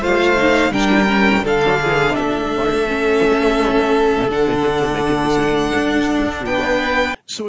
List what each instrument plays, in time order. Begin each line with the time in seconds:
0.00 cello A3, viola F4, violin C5 F5
0.36 viola D#4
0.69 cello G3, viola D4, violin A#4 G5
1.08 viola C#4
1.43 cello D3, viola D4, violin A4 F5
1.80 violin G#4
2.15 cello A3, violin A4 E5
2.87 viola C#4
4.29 cello D3, viola D4, violin F#5
5.75 cello D4
6.44 cello B3, violin B4 G5